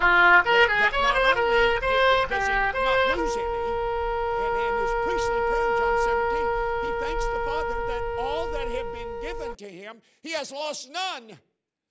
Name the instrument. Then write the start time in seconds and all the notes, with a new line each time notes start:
oboe
0.00 F4
0.45 A#4
0.68 G#4
0.92 C#5
1.13 C5
1.35 A#4
1.81 C5
2.30 G4
2.73 C5
3.16 A#4